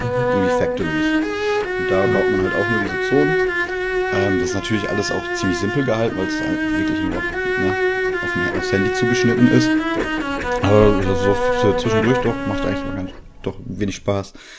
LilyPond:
\new Staff \with { instrumentName = "cello" } { \time 4/4 \tempo 4 = 147 b2 dis'4 gis'4 | fis'2 f'4 fis'4~ | fis'8 f'8 fis'2 f'4~ | f'2. dis'4~ |
dis'4. f'8 fis'2 | f'4 fis'2 dis'4 | e'8 dis'8 cis'8 b8 cis'4 b4~ | b4 a8 b8 cis'2 | }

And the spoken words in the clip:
mhm. irgendwie Factories. Und da ja. baut man halt auch nur diese Zonen. Ähm, das ist natürlich alles auch ziemlich simpel gehalten, weil es wirklich nur auf, ne, auf, aufs Handy zugeschnitten ist. Aber so für zwischendurch doch, macht eigentlich mal ganz doch wenig Spaß,